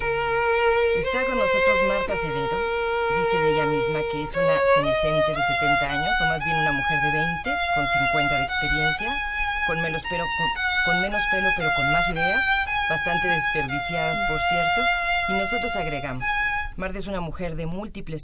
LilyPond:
\new Staff \with { instrumentName = "violin" } { \time 4/4 \tempo 4 = 115 ais'2 c''2 | ais'1~ | ais'16 cis''4 dis''4 f''4 fis''8.~ | fis''16 gis''2 f''4.~ f''16~ |
f''16 fis''4 gis''2 ais''8.~ | ais''16 fis''4 gis''4 f''4 g''8.~ | g''16 gis''2 f''4.~ f''16~ | f''2. gis''4 | }